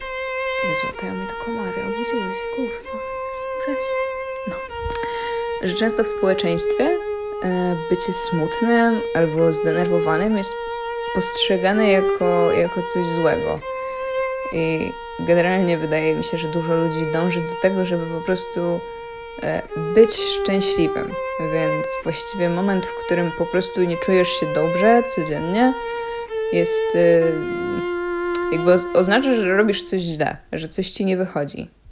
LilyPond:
\new Staff \with { instrumentName = "violin" } { \time 4/4 \tempo 4 = 64 c''4 ais'2 c''4~ | c''4 ais'4 gis'2 | ais'2 gis'4 ais'4~ | ais'8 g'8 gis'8 ais'4 c''4 ais'8~ |
ais'1~ | ais'4 gis'8 g'4 c''4 ais'8~ | ais'4. c''4. ais'4 | a'4 f'2. | }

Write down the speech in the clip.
Jezu, latają mi to komary, obudziły się, kurwa, jest wrzesień. No. Że często w społeczeństwie e, bycie smutnym albo zdenerwowanym jest postrzegane jako, jako coś złego. I generalnie wydaje mi się, że dużo ludzi dąży do tego, żeby po prostu e, być szczęśliwym. Więc właściwie moment, w którym po prostu nie czujesz się dobrze codziennie, jest y, jakby oznacza, że robisz coś źle, że coś ci nie wychodzi.